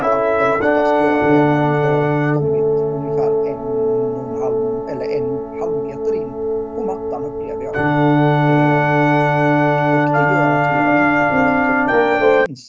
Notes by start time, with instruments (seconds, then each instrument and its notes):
0.00 tuba C#4, trombone E4, horn A4, trumpet E5
0.61 tuba D4, trombone D4, trumpet F#5
1.22 tuba D3
2.38 tuba A3, trombone C#4, trumpet E5
7.73 tuba D3, trombone D4, trumpet F#5
10.12 trumpet F5
10.70 tuba D4
11.30 tuba C4
11.87 tuba A#3, horn A#4, trumpet G5
12.19 tuba A3, horn C5